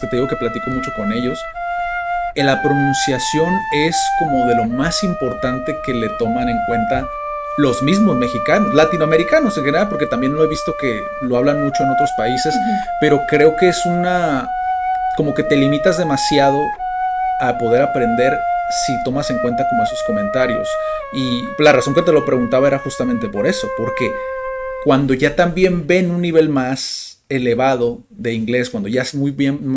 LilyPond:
\new Staff \with { instrumentName = "flute" } { \time 4/4 \tempo 4 = 77 e''2 f''4 g''4 | a''4 g''8 f''8 dis''2 | f''4 d''2.~ | d''2~ d''8 dis''8 f''8 fis''8~ |
fis''8 f''2 fis''4 dis''8~ | dis''8 gis''4 fis''4 f''4.~ | f''8 dis''8 f''8 dis''4. cis''4~ | cis''2 c''2 | }